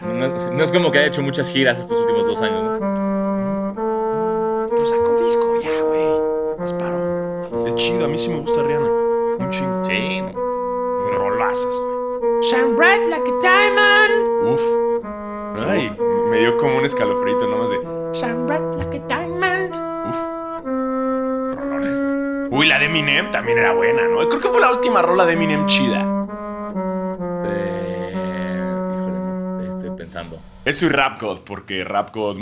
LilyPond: \new Staff \with { instrumentName = "bassoon" } { \time 4/4 \tempo 4 = 64 f2 ais8 a8 g4 | a4 ais4 dis4 f4 | ais,4 ais4 fis4 b4~ | b4 ais4 b4 ais4 |
gis4 ais4 b4 e4~ | e4 e'4 c'4 cis'4 | gis4 ais4 b4 g4 | gis8 fis8 f4 fis2 | }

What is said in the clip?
No, es como que haya hecho muchas giras estos últimos dos años, ¿no? No, no, no. Pero saca un disco, ya, güey. Más paro. es chido. A mí sí me gusta Rihanna. Un chingo. Sí, ¿no? Rolazas, güey. Shine bright like a diamond. Uf. Ay, me dio como un escalofrito nomás de Shine bright like a diamond. Uf. Rolones, güey. Uy, la de Eminem también era buena, ¿no? Creo que fue la última rola de Eminem chida. Eh, híjole, no estoy pensando. Eso y Rap God, porque Rap God.